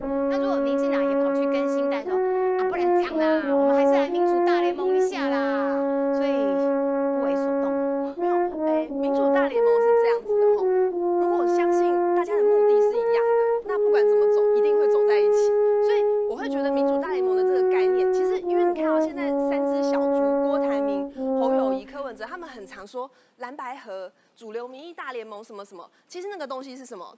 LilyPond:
\new Staff \with { instrumentName = "horn" } { \time 4/4 \tempo 4 = 88 cis'2. fis'4 | f'8 dis'8 cis'4 f'4 fis'8 cis'8~ | cis'1 | f'8 dis'8 cis'4 ais'4 gis'8 fis'8 |
f'2 gis'4 ais'4 | gis'1 | cis'4 fis'2 f'8 dis'8 | cis'2. c'4 | }